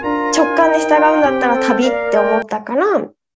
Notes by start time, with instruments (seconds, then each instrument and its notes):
0.00 tuba D4, trombone F4, horn A#4, trumpet A#5
0.33 trumpet G#5
0.61 trombone D#4, tuba D#4, trumpet G5
0.94 trombone F4
1.23 tuba C4, trombone G4, horn C5
1.54 trombone A4
1.81 tuba A#3, trombone A#4, horn D5, trumpet F5
2.15 trumpet G5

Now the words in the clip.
直感に従うんだったら旅って思ったから、